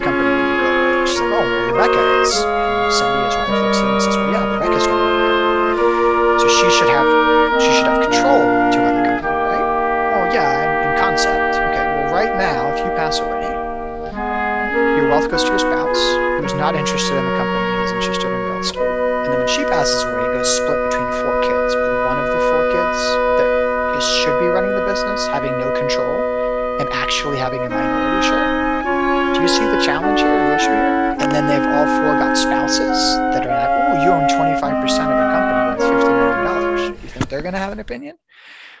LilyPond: <<
  \new Staff \with { instrumentName = "flute" } { \time 4/4 \tempo 4 = 52 cis''4. dis''8 f''4 dis''4~ | dis''4 d''4. dis''8 f''4 | dis''1~ | dis''2~ dis''16 cis''4.~ cis''16~ |
cis''16 dis''2.~ dis''8.~ | dis''1 | gis''2 fis''4 gis''4~ | gis''8 fis''8 f''4 dis''4 cis''4 | }
  \new Staff \with { instrumentName = "oboe" } { \time 4/4 gis'4 ais'8 c''8 cis''2 | c''4 ais'2~ ais'8. gis'16 | g'1~ | g'16 gis'4 fis'8 gis'8 ais'4.~ ais'16~ |
ais'16 b'2.~ b'8.~ | b'1 | dis''4 cis''8 b'8 a'4 gis'4~ | gis'2~ gis'8 fis'8 f'4 | }
  \new Staff \with { instrumentName = "clarinet" } { \time 4/4 f'4. fis'8 gis'4 ais'4 | f'2 dis'8 c'8 d'4 | ais1~ | ais16 b8 cis'8 dis'8 f'8 fis'4.~ fis'16~ |
fis'1~ | fis'1 | dis'4 f'4 fis'8 e'8 dis'4~ | dis'4 cis'4 c'4 cis'8 f'8 | }
  \new Staff \with { instrumentName = "bassoon" } { \time 4/4 cis'8 c'8 ais4 gis4 g4 | a4 ais2 ais,4 | dis1~ | dis16 gis8 ais8 b4 fis4.~ fis16~ |
fis16 b2.~ b8.~ | b1 | c'4 cis'4 d'8 cis'8 c'4~ | c'4 cis'4 gis4 ais8 gis8 | }
>>